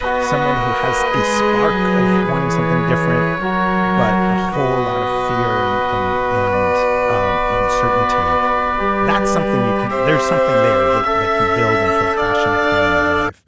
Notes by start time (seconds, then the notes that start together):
0.00 B3 F#4 B4 D#5
0.57 A#3
1.11 G#3 G#4
1.70 F#3
2.25 E3 C#5
3.39 F#3 F#4 A#4
4.51 B2 B4 D#5
6.51 D5
7.67 B3
8.77 G3 G4
9.90 C4 C5 E5
11.03 C#4 A4 E5
12.17 D4 D5 F5